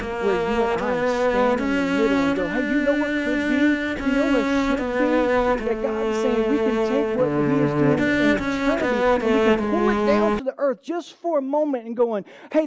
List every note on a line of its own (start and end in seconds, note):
0.00 0.79 A#3
0.79 1.58 B3
1.58 2.36 C#4
2.36 3.96 D4
3.99 4.78 C#4
4.78 5.58 B3
5.59 7.18 A3
7.18 7.98 D3
7.98 8.38 D4
8.38 8.78 C#4
8.80 9.20 B3
9.20 9.58 A3
9.58 10.38 G#3